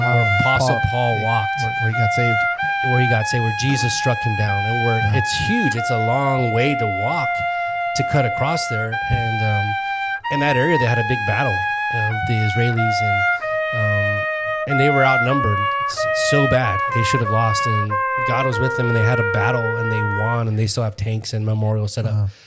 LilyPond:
\new Staff \with { instrumentName = "trumpet" } { \time 4/4 \tempo 4 = 94 f''4 g''2 f''4 | g''4 gis''2 g''4 | gis''4 f''2.~ | f''2 g''2 |
ais''4 gis''2 fis''4 | f''4 dis''2 f''4 | cis''4 dis''4 cis''8 c''8 cis''4 | c''4 ais'2. | }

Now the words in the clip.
Where Apostle Paul, walked, where, where he got saved. where he got saved, where Jesus struck him down, and where it's huge. It's a long way to walk to cut across there, and um, in that area they had a big battle of the Israelis, and um, and they were outnumbered. It's so bad they should have lost, and God was with them, and they had a battle, and they won, and they still have tanks and memorials set up